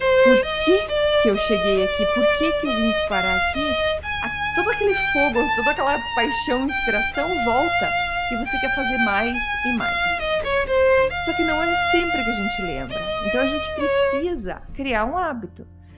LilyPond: \new Staff \with { instrumentName = "violin" } { \time 4/4 \tempo 4 = 135 c''4 dis''4 d''4 dis''4 | d''2 dis''4 f''4 | dis''4 gis''2 g''4 | a''4 ais''2 g''4 |
f''2. g''4~ | g''4 gis''4 f''4 dis''8 cis''8 | c''4 f''2.~ | f''4 dis''2 cis''4 | }